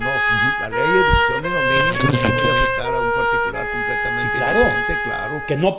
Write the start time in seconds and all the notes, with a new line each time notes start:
0.00 G#4
0.71 A#4
1.43 C5
1.93 C#5
2.11 C5
2.83 A#4
3.52 G#4